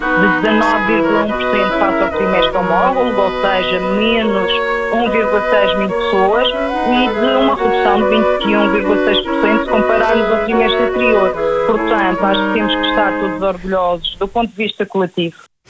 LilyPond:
<<
  \new Staff \with { instrumentName = "flute" } { \time 4/4 \tempo 4 = 143 b'2~ b'8 cis''8 dis''4 | e''4 dis''4 cis''4 dis''4~ | dis''2 cis''2 | dis''2 cis''4 dis''8 e''8 |
fis''4 e''4 fis''4 d''4 | cis''4 b'4 cis''4 dis''4 | e''4 fis''8 e''8 dis''4 b'4 | cis''2 c''2 | }
  \new Staff \with { instrumentName = "oboe" } { \time 4/4 fis'4 gis'4. ais'8 b'4~ | b'8 ais'8 b'4 ais'4 b'4~ | b'2 cis''2 | b'2 cis''4 b'4~ |
b'2 cis''4 b'4 | ais'4 b'4 ais'4 b'4~ | b'4 cis''4 b'4 e'4 | gis'4 ais'4 gis'2 | }
  \new Staff \with { instrumentName = "clarinet" } { \time 4/4 dis'2 e'4 fis'4 | e'4 fis'2.~ | fis'1~ | fis'1~ |
fis'8 gis'16 a'16 gis'4 fis'2 | e'4 fis'4 e'4 fis'4 | gis'4 fis'2 gis'4 | e'4 dis'2. | }
  \new Staff \with { instrumentName = "bassoon" } { \time 4/4 b4 gis4 e4 b,4 | cis4 dis8 e8 fis4 b,4~ | b,4 b4 ais2 | b2 ais4 b8 cis'8 |
dis'4 gis4 ais4 b4 | cis'4 d'4 cis'4 b4 | ais8 gis8 ais4 b4 e4 | a8 gis8 g4 gis2 | }
>>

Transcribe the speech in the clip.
de 19,1% face ao trimestre homólogo, ou seja, menos 1,6 mil pessoas, e de uma redução de 21,6% se compararmos ao trimestre anterior. Portanto, acho que temos que estar todos orgulhosos do ponto de vista coletivo.